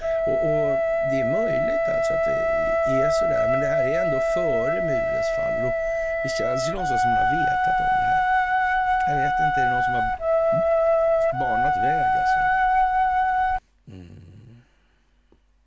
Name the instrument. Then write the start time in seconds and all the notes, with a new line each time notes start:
flute
0.00 E5
6.76 F#5
10.18 E5
11.32 F#5